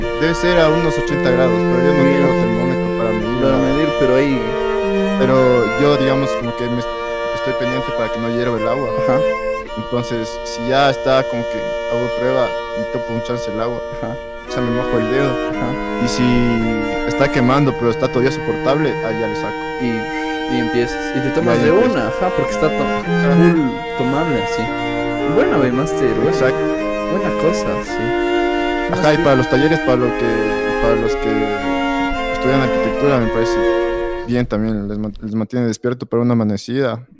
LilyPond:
<<
  \new Staff \with { instrumentName = "violin" } { \time 4/4 \tempo 4 = 56 d''4 c''2 d''4 | dis''4 f''8 dis''8 d''2 | c''4 d''2.~ | d''4. dis''4 f''4.~ |
f''8 g''2.~ g''8~ | g''4 f''8 g''16 gis''16 f''2 | dis''2 f''4 g''4 | gis''4 f''4.~ f''16 dis''16 cis''4 | }
  \new Staff \with { instrumentName = "violin" } { \time 4/4 ais'4 a'2 ais'4~ | ais'4 c''4 ais'2 | c''4 ais'2.~ | ais'4. fis'4 b'4 ais'8~ |
ais'1 | c''4. gis'8 ais'4. gis'8 | g'4 c''4 ais'2 | gis'4. ais'8 c''4 ais'4 | }
  \new Staff \with { instrumentName = "viola" } { \time 4/4 f'1 | g'4 f'2.~ | f'1~ | f'4. dis'2 d'8~ |
d'8 dis'2.~ dis'8~ | dis'2. d'4 | dis'2 f'4 dis'4~ | dis'4 cis'4 c'4 f'4 | }
  \new Staff \with { instrumentName = "cello" } { \time 4/4 ais4 f2 ais4 | a8 g8 a4 ais2 | a4 ais2.~ | ais4. b8 ais8 gis4 ais8~ |
ais8 dis2 dis'4 d'8 | c'8 ais8 gis8 f8 ais4 ais,4 | dis4 gis4 d'4 dis'4 | c'4 cis'4 a4 ais4 | }
>>